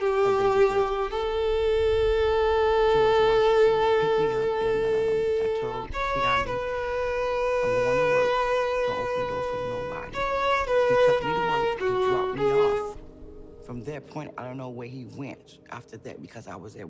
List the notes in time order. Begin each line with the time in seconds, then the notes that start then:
0.00 G4
1.11 A4
5.93 C#5
6.46 B4
10.13 C#5
10.67 B4
11.20 A#4
11.80 F#4
12.37 G#4